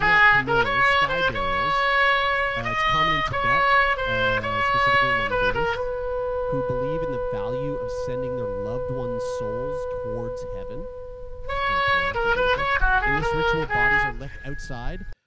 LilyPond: \new Staff \with { instrumentName = "oboe" } { \time 4/4 \tempo 4 = 136 gis'4 ais'8 cis''4 c''8 cis''4~ | cis''2 dis''4. cis''8~ | cis''4 c''4 cis''2 | b'8 ais'8 b'2.~ |
b'1~ | b'1~ | b'2 cis''4. ais'8 | b'8 cis''8 fis'8 gis'8 ais'4 gis'4 | }